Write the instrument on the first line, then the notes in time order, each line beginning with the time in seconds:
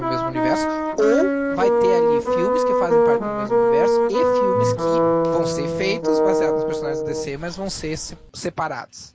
bassoon
0.00 E4
0.34 D#4
0.97 C#4
1.58 A#3
2.24 B3
2.88 A#3
3.19 G#3
3.48 A#3
4.12 B3
4.76 E3
6.01 D#3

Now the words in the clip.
um mesmo universo, ou vai ter ali filmes que fazem parte do mesmo universo e filmes que vão ser feitos baseados nos personagens da DC, mas vão ser se- separados.